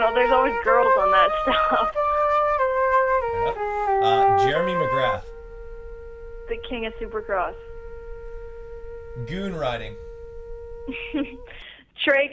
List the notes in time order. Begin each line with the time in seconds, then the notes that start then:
0.00 A#4
0.66 C5
0.98 D5
1.27 D#5
1.94 D5
2.58 C5
3.21 A#4
3.55 G#4
3.86 G4
4.54 C5
5.16 A#4